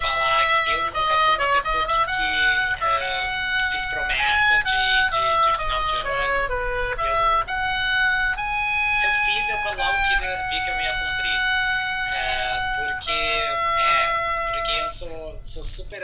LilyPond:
\new Staff \with { instrumentName = "oboe" } { \time 4/4 \tempo 4 = 129 e''2 dis''4 cis''8 dis''8 | e''8 fis''4. e''8 fis''4.~ | fis''4 gis''4 fis''4 e''4 | dis''4 cis''4 b'4 e''4 |
fis''2 gis''2~ | gis''4 g''4 fis''2~ | fis''1 | e''1 | }